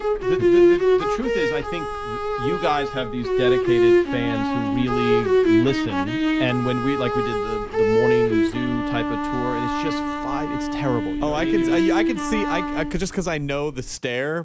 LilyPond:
\new Staff \with { instrumentName = "viola" } { \time 4/4 \tempo 4 = 148 gis'8 fis'8 f'4 fis'8 gis'8 ais'4 | gis'1 | fis'4 f'4 cis'2 | gis'4 fis'8 e'8 dis'8 cis'8 dis'4 |
gis'2. a'4~ | a'8 e'8 d'2.~ | d'1 | e'2 d'2 | }